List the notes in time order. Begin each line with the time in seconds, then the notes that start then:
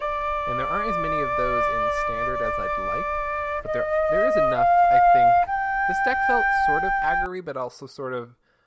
0.00 D5
3.64 D#5
4.55 F5
5.45 G5